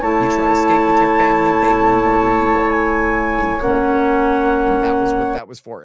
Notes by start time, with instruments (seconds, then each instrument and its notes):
0.00 bassoon A3, clarinet E4, oboe C#5, flute A5
2.71 flute G#5
3.60 bassoon A#3, clarinet C#4, flute F#5